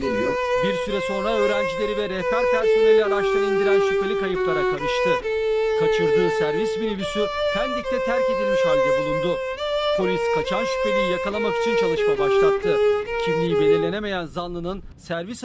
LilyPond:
\new Staff \with { instrumentName = "violin" } { \time 4/4 \tempo 4 = 138 b'2 c''2~ | c''4 b'4 a'4 g'4~ | g'2 fis'4 b'4 | a'1 |
d''2 c''2~ | c''2 d''4 ais'4 | c''2 ais'4. gis'8 | g'4 gis'4 ais'4 gis'4 | }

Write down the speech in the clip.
veriyor. Bir süre sonra öğrencileri ve rehber personeli araçtan indiren şüpheli kayıplara karıştı. Kaçırdığı servis minibüsü Pendik'te terk edilmiş halde bulundu. Polis kaçan şüpheliyi yakalamak için çalışma başlattı. Kimliği belirlenemeyen zanlının servis